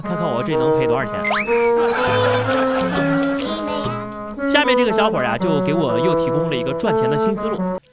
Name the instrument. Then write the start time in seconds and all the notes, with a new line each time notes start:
bassoon
0.03 G#3
0.49 D#3
0.99 G#3
1.45 A#3
1.94 B3
2.44 C4
2.91 C#4
3.45 G#3
4.36 C#4
4.63 B3
4.88 A3
5.11 G#3
5.39 F#3
5.85 E3
6.84 A3
7.35 G#3
7.57 F#3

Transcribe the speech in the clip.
看看我这能赔多少钱？下面这个小伙呀，就给我又提供了一个赚钱的新思路：